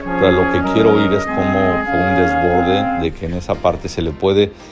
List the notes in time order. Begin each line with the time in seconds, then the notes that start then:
0.00 F3 C#4 G#4 C#5
0.61 F#3 A#4 D#5
1.25 G#3 C4 G#4
1.84 C#3 C#4 F5
2.48 C4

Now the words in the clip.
pero lo que quiero oír es cómo fue un desborde de que en esa parte se le puede,